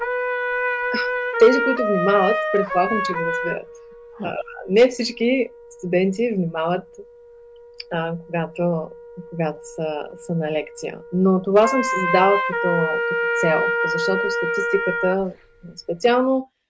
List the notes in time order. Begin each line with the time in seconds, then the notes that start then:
0.00 B4
1.33 A#4
1.76 D#5
2.68 C#5
3.14 B4
3.57 A#4
11.63 C5
12.51 A#4